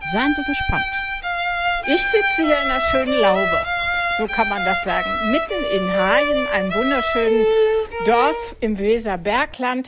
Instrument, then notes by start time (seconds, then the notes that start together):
violin
0.00 G5
1.22 F5
1.83 G5
2.43 E5
3.06 D5
3.35 E5
3.64 F5
4.28 G5
4.55 F5
4.87 E5
5.49 D5
6.69 E5
7.25 A4
7.91 A#4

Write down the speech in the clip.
Seien Sie gespannt. Ich sitze hier in der schönen Laube so kann man das sagen, mitten in Hagen, einem wunderschönen Dorf im Weserbergland.